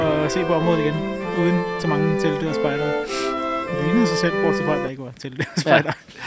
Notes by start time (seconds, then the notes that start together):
0.00 C4 E4 G4 C5
0.29 B3
0.62 A3 A4
0.91 G3 C5
1.20 F3 A4 D5
1.83 G3 G4 B4
2.44 A3 C4 A4 F5
2.75 B3 D4
3.05 C4 E4 G4 E5
3.36 C5
3.66 F3 A4 D5
4.28 G3 G4 B4
4.58 F4